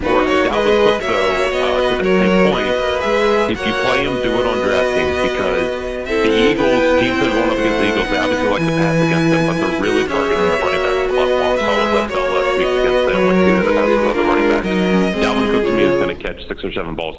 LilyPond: <<
  \new Staff \with { instrumentName = "violin" } { \time 4/4 \tempo 4 = 119 b'8 cis''8 dis''4 e''4 dis''4 | cis''4 dis''4 e''4 fis''4 | dis''1 | e''8 fis''8 g''2 fis''4~ |
fis''4 gis''2~ gis''8 fis''8 | e''2 dis''4 e''4 | cis''4 dis''4 cis''4 b'4 | ais'4 dis''2 cis''4 | }
  \new Staff \with { instrumentName = "violin" } { \time 4/4 fis'4 b'4 cis''4. b'8 | ais'4 b'2 cis''4 | b'1 | a'4 b'4 c''2 |
b'1 | cis''2 b'2 | cis''4. b'4 ais'4 gis'16 fis'16 | f'4 ais'4 gis'2 | }
  \new Staff \with { instrumentName = "viola" } { \time 4/4 dis'4 gis'4 fis'2~ | fis'2 gis'4 fis'4~ | fis'1 | e'1 |
dis'4 e'2~ e'8 fis'8 | gis'4 fis'2 gis'4 | fis'2~ fis'8. e'16 dis'8 f'16 dis'16 | d'4 dis'8 cis'8 c'4 f'4 | }
  \new Staff \with { instrumentName = "cello" } { \time 4/4 b8 ais8 gis4 ais4 b4 | fis4 b8 ais8 gis4 ais4 | b1 | c'4 b4 c'8 b8 a4 |
b4 e2 e'8 dis'8 | cis'8 b8 ais4 b4 gis4 | ais4 b4 fis4 gis4 | ais8 gis8 fis4 gis4 cis4 | }
>>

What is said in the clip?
for. Dalvin Cook, though, uh, to that same point, if you play him, do it on DraftKings because the Eagles, teams that are going up against the Eagles, they obviously like to pass against them, but they're really targeting the running backs a lot more. We saw what Lev Bell last week against them. We've seen it in the past with other running backs. Dalvin Cook to me is going to catch six or seven balls